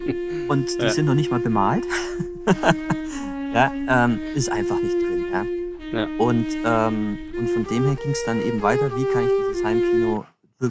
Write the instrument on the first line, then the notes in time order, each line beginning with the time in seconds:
viola
0.00 F4
2.51 D#4
3.12 C#4
4.08 D#4
4.39 F4
5.78 D#4
7.33 F4
7.65 G4
7.97 A#4
8.59 G#4
8.90 G4
9.53 F4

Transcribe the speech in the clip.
Und die ja. sind noch nicht mal bemalt. ja, ähm, ist einfach nicht drin. Ja. ja. Und, ähm, und von dem her ging es dann eben weiter, wie kann ich dieses Heimkino